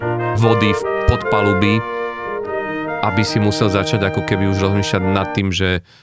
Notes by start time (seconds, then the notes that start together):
0.00 A#2 D4 F4 A#4
0.18 D#4 C5
0.41 A#3 F4 A#4 D5
0.62 A3
0.79 G3 G4 D#5
1.19 A3 F4 C5 F5
1.61 A#3 A#4 D5
2.25 G#3
2.43 G3 D#4 D#5
2.65 D#3
2.85 A#3 F5
3.06 D4
3.25 D#3 D#4 G5
4.96 A#3 D4 F5
5.20 G5